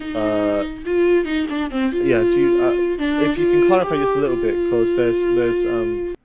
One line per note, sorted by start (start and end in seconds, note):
0.00 0.83 D#4
0.85 1.25 F4
1.25 1.46 D#4
1.49 1.70 D4
1.70 1.91 C4
1.92 2.98 F4
2.98 3.36 D4
3.36 3.78 F4
3.82 4.25 G4
4.25 6.15 F4